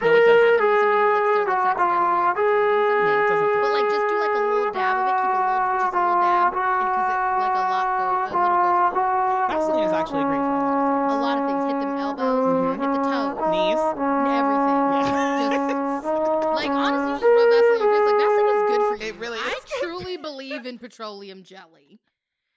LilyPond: \new Staff \with { instrumentName = "trombone" } { \time 4/4 \tempo 4 = 101 ais'4 gis'4. fis'8 f'4 | gis'1 | fis'2 f'4 fis'4~ | fis'2 f'4 fis'4 |
dis'4 cis'2.~ | cis'8 c'4 cis'4 dis'4 cis'8~ | cis'2. dis'4 | cis'4 ais'4 gis'2 | }